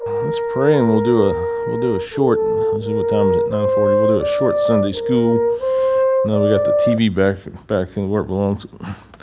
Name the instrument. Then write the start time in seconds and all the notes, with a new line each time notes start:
horn
0.00 A#4
2.11 A4
2.81 A#4
3.50 C5
4.19 D5
4.93 A#4
5.59 C5
6.31 D5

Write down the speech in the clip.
Let's pray and we'll do a we'll do a short. Let's see what time is it? 9:40. We'll do a short Sunday school now we got the TV back back in where it belongs.